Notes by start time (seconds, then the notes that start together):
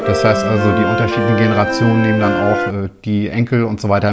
0.00 A#3 G4 C5 E5
0.28 G3
0.54 A3 F4 F5
1.08 A#3 D5 G5
1.62 C4 E4 C5
2.17 D4 F4 F5
2.46 B4